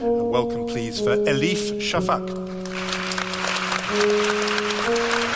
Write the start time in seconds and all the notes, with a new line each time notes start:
0.00 A#3
0.96 G#3
1.95 F#3
3.88 G#3
4.84 A#3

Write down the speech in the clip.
A welcome, please, for Elif Shafak.